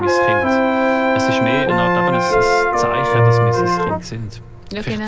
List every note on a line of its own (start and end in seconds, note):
0.00 0.42 F4
0.00 0.41 F4
0.00 2.74 C5
0.00 0.45 G#5
0.41 1.64 C4
0.41 1.66 E4
0.41 1.69 G5
1.64 2.27 F3
1.64 3.87 F4
1.64 2.11 A5
2.12 2.32 G5
2.29 2.70 A3
2.29 2.72 F5
2.72 3.12 A#3
2.72 3.75 A#4
2.72 3.53 D5
3.12 3.54 A#2
3.53 3.97 F3
3.53 3.95 C5
3.75 3.96 A4
3.89 3.99 D#4